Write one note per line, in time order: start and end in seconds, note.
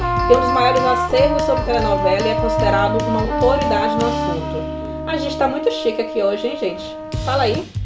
0.00 1.09 F4
1.12 1.66 D#4
1.67 2.17 D4
2.17 3.26 D#4
3.28 4.37 D4
4.37 7.64 D#4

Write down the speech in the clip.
Tem um dos maiores acervos sobre telenovela e é considerado uma autoridade no assunto. A gente tá muito chique aqui hoje, hein, gente? Fala aí.